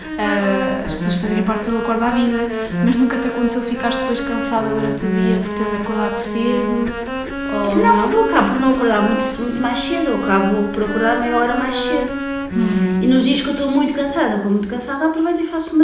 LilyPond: \new Staff \with { instrumentName = "cello" } { \time 4/4 \tempo 4 = 144 dis'8 d'8 c'4 dis8 f8 fis8 gis8 | ais4 c'8 ais8 a8 f8 ais4~ | ais4 c'4 cis'4 cis4 | fis4 gis4 ais4 gis4~ |
gis8 ais8 c'8 cis'4 gis4 cis'8~ | cis'8 c'8 ais8 c'4 cis'4.~ | cis'2 d'4 dis'8 cis'8 | b4 cis'4 fis2 | }